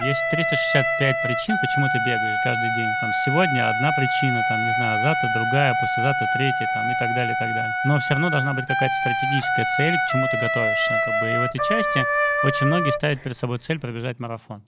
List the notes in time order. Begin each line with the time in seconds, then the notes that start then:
0.00 E5
1.48 F#5
8.68 G5
9.42 F#5
10.09 E5
11.58 D5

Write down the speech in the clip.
Есть 365 причин, почему ты бегаешь каждый день. Там сегодня одна причина, там, не знаю, завтра другая, послезавтра третья, там, и так далее, и так далее. Но все равно должна быть какая-то стратегическая цель, к чему ты готовишься. Как бы. И в этой части очень многие ставят перед собой цель пробежать марафон.